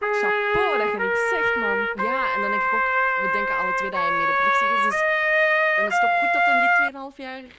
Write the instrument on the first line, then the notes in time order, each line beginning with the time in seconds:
trumpet
0.01 G#4
0.98 A#4
1.98 C5
3.93 C#5
4.90 D#5
5.90 F5